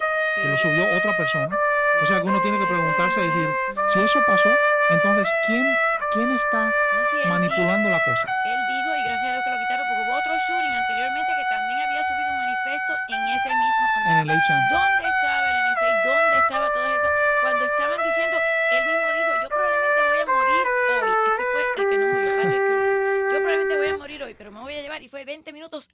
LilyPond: \new Staff \with { instrumentName = "trumpet" } { \time 4/4 \tempo 4 = 80 dis''2 d''4 c''4~ | c''4 d''2 e''4 | d''2 e''4 fis''4~ | fis''1~ |
fis''4. g''8 a''4 g''4 | fis''4 e''4 d''2 | e''2 d''4 c''8 b'8 | a'8 b'8 g'2. | }